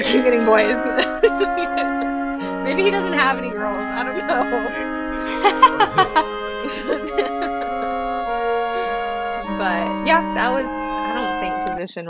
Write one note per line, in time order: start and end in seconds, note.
0.00 1.18 C4
0.00 1.18 D#4
0.00 0.62 G#4
0.00 1.20 D#5
0.62 1.21 F#4
1.20 3.55 C#4
1.20 2.40 C#4
1.20 2.37 F4
1.20 2.38 F5
2.37 3.54 F#3
2.37 3.55 A#4
2.37 7.09 D#5
3.54 4.72 G#3
3.54 4.13 C4
3.54 5.31 G#4
4.15 4.71 C#4
4.71 5.90 C4
4.71 5.88 D#4
5.32 5.89 A#4
5.89 7.06 G#3
5.89 8.25 G#4
5.89 7.07 C5
7.06 7.65 C#4
7.06 10.57 C#5
7.06 9.43 F5
7.67 8.24 C4
8.24 8.83 A#3
8.24 9.43 A#4
8.85 9.43 G#3
9.43 10.59 G3
9.43 11.78 D#4
9.43 10.61 A#5
10.57 11.76 G#3
10.57 11.75 C5
10.57 11.20 G#5
11.20 11.78 F#5